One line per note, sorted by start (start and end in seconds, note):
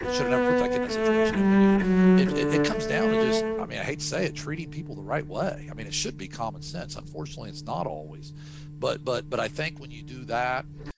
0.04 0.88 B3
0.88 1.33 A3
1.34 1.80 G3
1.81 2.27 F#3
2.29 2.71 D3
2.71 3.62 A3
3.62 10.89 D3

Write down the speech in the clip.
Should have never put that kid in that situation. And when you, it, it, it comes down to just, I mean, I hate to say it, treating people the right way. I mean, it should be common sense. Unfortunately, it's not always. But but but I think when you do that,